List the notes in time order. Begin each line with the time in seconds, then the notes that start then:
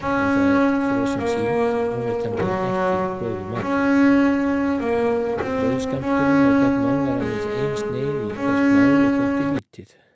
0.01 C#4
1.18 A#3
2.40 F#3
3.62 C#4
4.79 A#3
5.41 C4
6.01 C#4
7.20 G#3
8.36 C#4